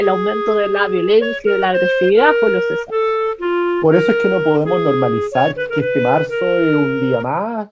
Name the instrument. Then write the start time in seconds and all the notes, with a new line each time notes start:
clarinet
0.00 G#4
1.19 C#5
1.44 A#4
1.71 C5
2.14 A#4
2.89 A4
3.38 F4
3.88 A#4
4.63 G#4
5.31 C#5
5.56 B4
5.69 A#4
5.81 B4
6.29 A#4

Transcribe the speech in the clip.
el aumento de la violencia y de la agresividad, Julio César. Por eso es que no podemos normalizar que este marzo es un día más